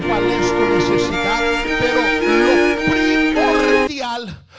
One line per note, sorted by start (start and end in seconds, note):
0.00 1.09 A#2
0.00 1.64 D4
0.00 1.11 F4
0.00 1.10 A#4
1.09 1.65 A#3
1.09 3.33 A#4
1.09 1.66 F5
1.64 2.19 D#4
1.64 2.23 D#4
1.64 2.20 G5
2.19 2.77 D4
2.19 2.75 F4
2.19 2.76 G#5
2.77 3.32 D#4
2.77 3.87 D#4
2.77 3.34 G5
3.34 3.87 C4
3.34 3.87 G#4
3.34 3.87 G#5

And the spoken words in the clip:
cuál es tu necesidad, pero lo primordial,